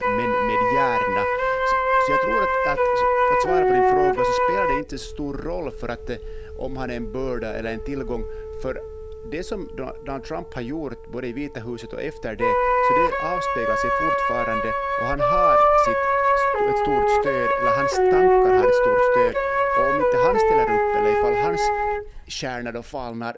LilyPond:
\new Staff \with { instrumentName = "flute" } { \time 4/4 \tempo 4 = 87 b'2 c''2 | b'4 fis'4 b'4 a'4~ | a'1~ | a'1~ |
a'2 b'4 cis''4~ | cis''2 d''4 cis''4 | gis'4 cis''4 fis'4 b'4 | cis''4 b'8 a'8 gis'2 | }